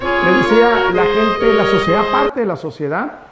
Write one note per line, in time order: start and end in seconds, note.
0.00 0.21 C#4
0.00 0.70 F4
0.00 0.48 G#4
0.00 0.91 C#5
0.22 0.45 C4
0.46 0.92 A#3
0.46 0.94 A#4
0.70 0.93 F#4
0.93 1.39 G#3
0.93 1.38 G#4
0.93 1.39 C5
0.93 2.29 D#5
1.38 1.86 G3
1.38 1.84 A#4
1.38 1.85 C#5
1.84 2.29 G#3
1.84 2.29 G#4
1.84 2.29 C5